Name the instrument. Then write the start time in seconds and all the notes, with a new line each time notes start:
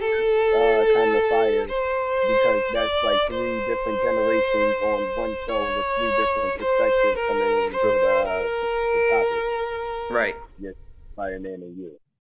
violin
0.00 A4
1.68 C5
2.74 D5
3.30 C5
5.48 C#5
6.60 C5
7.15 A#4
7.72 C5
8.24 A#4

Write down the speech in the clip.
Uh, kind of fire because that's like three different generations on one show with three different perspectives coming in sure. for the, for the topic. Right. Yes. fireman and you.